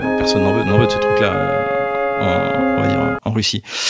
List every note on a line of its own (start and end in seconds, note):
0.00 0.65 C4
0.00 0.66 D#4
0.00 0.65 G#4
0.00 1.28 G#5
0.66 1.29 G#3
0.66 3.19 G#4
0.66 1.30 C5
1.29 2.55 C#4
1.29 3.19 C#5
1.29 3.19 F5
2.55 3.19 C4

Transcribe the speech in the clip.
personne n'en veut, n'en veut de ce truc-là, euh, en, on va dire, Russie.